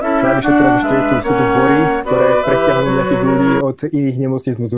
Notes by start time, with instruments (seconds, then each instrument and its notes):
0.00 bassoon C#4, clarinet E4, oboe A4, flute E5
0.23 oboe G4
0.42 bassoon D4, clarinet D4, oboe F#4, flute F#5
0.82 bassoon G#3, oboe B4, flute E5
1.22 bassoon A#3, clarinet C#4, oboe C#5, flute F#5
2.03 bassoon B3, clarinet F#4, oboe B4, flute D5
2.43 bassoon E3, clarinet G4, flute E5
2.83 bassoon F#3, clarinet F#4, flute C#5
3.25 oboe A#4
3.42 clarinet E4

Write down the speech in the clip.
Najvyššie teraz ešte je tu, sú tu bory, ktoré pretiahnu nejakých ľudí od iných nemocníc,